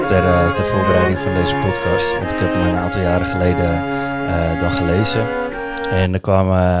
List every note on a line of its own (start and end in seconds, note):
0.00 0.56 C#3
0.00 0.85 G#4
0.00 0.53 C#5
0.00 0.55 F5
0.53 1.12 G#3
0.53 1.08 C5
0.53 1.10 D#5
0.85 1.12 F#4
1.13 1.67 C#3
1.13 2.20 F4
1.13 1.66 G#4
1.13 2.23 C#5
1.66 2.22 A#3
1.66 2.21 A#4
2.20 2.78 C4
2.20 2.75 D#4
2.20 5.51 G#4
2.20 2.73 D#5
2.73 6.06 C#4
2.73 5.48 F5
2.80 3.32 C#4
3.32 4.42 C#3
4.42 4.96 C#4
4.96 5.51 B3
5.51 6.06 A#3
5.51 6.06 A#4
5.51 6.06 G5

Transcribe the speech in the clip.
ter, uh, ter voorbereiding van deze podcast. Want ik heb hem een aantal jaren geleden dan gelezen. En er kwamen